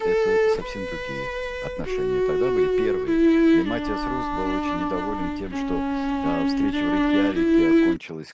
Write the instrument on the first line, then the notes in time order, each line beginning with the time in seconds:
viola
0.00 A4
0.60 B4
1.85 F#4
3.07 E4
3.65 D4
5.51 C#4
6.72 D4
7.35 E4